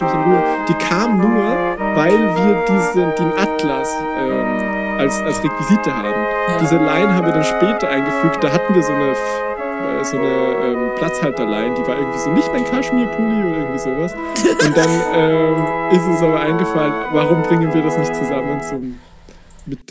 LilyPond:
<<
  \new Staff \with { instrumentName = "trumpet" } { \time 4/4 \tempo 4 = 102 c''2 d''4 dis''4 | f''4 g''2~ g''16 dis''8.~ | dis''4~ dis''16 c''4 dis''4 f''8.~ | f''16 fis''4 e''4 dis''4.~ dis''16~ |
dis''16 e''2 dis''4 e''8.~ | e''1~ | e''4 fis''4 e''2 | fis''2 e''2 | }
  \new Staff \with { instrumentName = "flute" } { \time 4/4 g'4 gis'2 ais'4~ | ais'1~ | ais'4~ ais'16 gis'4 c''4 cis''8.~ | cis''16 dis''4 cis''4 c''4.~ c''16~ |
c''16 cis''2 b'4.~ b'16~ | b'1~ | b'4 a'4 gis'2 | cis''4 b'8 a'8 gis'2 | }
  \new Staff \with { instrumentName = "saxophone" } { \time 4/4 dis'2 f'4 dis'4~ | dis'8 d'8 dis'2.~ | dis'2~ dis'16 gis'4.~ gis'16~ | gis'1~ |
gis'4~ gis'16 fis'2 gis'8.~ | gis'1 | e'4. dis'8 e'2~ | e'4 dis'4 b2 | }
  \new Staff \with { instrumentName = "bassoon" } { \time 4/4 c'8 ais8 gis4 g8 f8 g8 dis8 | ais4 dis2~ dis16 g8.~ | g4~ g16 gis2 cis'8.~ | cis'16 c'4 cis'4 gis4.~ gis16~ |
gis16 cis'4 ais4 b4 e8.~ | e1 | gis4 b4 e2 | a4 b4 e2 | }
>>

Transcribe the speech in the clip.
du mich in Ruhe. Die kam nur, weil wir diesen, den Atlas ähm, als, als Requisite haben. Ja. Diese Line haben wir dann später eingefügt. Da hatten wir so eine äh, so eine ähm, Platzhalterline, die war irgendwie so nicht mein Kaschmir-Pulli oder irgendwie sowas. Und dann ähm, ist uns aber eingefallen, warum bringen wir das nicht zusammen zum mit